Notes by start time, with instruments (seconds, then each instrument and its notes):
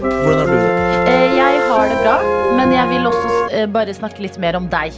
0.00 tuba C4, trombone G4, horn C5, trumpet E5
0.42 tuba F3, trombone A4, trumpet F5
1.30 tuba F4
1.75 tuba C4, trombone E4, trumpet G5
1.96 tuba A#3
2.18 tuba G#3, trombone F4, trumpet G#5
2.40 tuba G3
2.64 tuba F3
3.05 tuba A#3, horn A#4, trumpet C#5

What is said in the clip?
Hvordan har du det? Eh, jeg har det bra, men jeg vil også eh, bare snakke litt mer om deg.